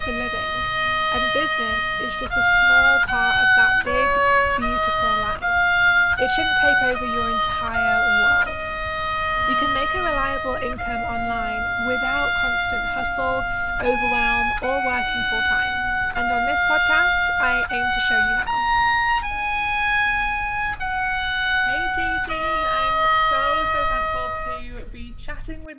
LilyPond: \new Staff \with { instrumentName = "oboe" } { \time 4/4 \tempo 4 = 78 dis''2. f''4 | fis''4 cis''4 dis''4 f''4 | fis''4 dis''4 f''4 dis''4~ | dis''2 f''2~ |
f''2 gis''4 fis''4~ | fis''4 f''2 fis''4 | ais''4 gis''2 fis''4~ | fis''4 dis''2. | }